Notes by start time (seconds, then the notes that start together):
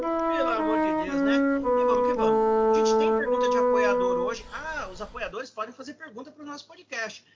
0.00 E4
0.56 D#4
1.06 C#4
1.62 B3
2.15 A3
3.23 B3